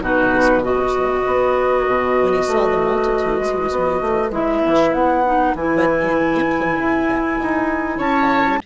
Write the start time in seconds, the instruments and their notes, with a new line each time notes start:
0.00 bassoon B2, clarinet D#4, oboe F#4
0.07 flute B4
0.62 clarinet F#4, oboe B4, flute D#5
1.26 bassoon B3
1.87 bassoon B2
2.47 bassoon A3
3.39 bassoon G#3
3.71 bassoon B3
4.01 bassoon A3
4.30 bassoon G#3, clarinet E4, flute E5
4.66 bassoon E3
4.93 bassoon B3, flute F#5
5.25 clarinet D#4
5.54 bassoon E3, clarinet E4, flute G#5
6.78 bassoon E4
7.42 bassoon D#4
7.97 bassoon C#4, oboe C#5, flute A5